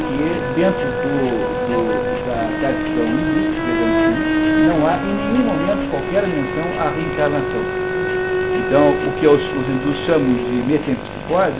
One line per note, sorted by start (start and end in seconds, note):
0.00 2.35 B3
2.36 3.54 D#4
3.55 4.12 E4
4.12 4.71 D#4
4.73 5.91 C#4
5.91 10.61 F#4